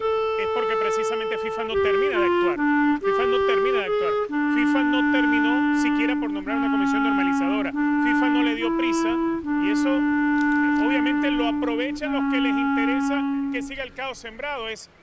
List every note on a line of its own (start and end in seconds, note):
0.00 1.71 A4
1.71 2.12 G4
2.12 2.55 F4
2.55 2.98 D4
3.01 3.84 G4
3.84 4.26 G#4
4.29 6.43 D4
6.44 7.71 C#4
7.71 8.57 D4
8.57 9.41 E4
9.41 11.99 D4
12.00 13.72 C#4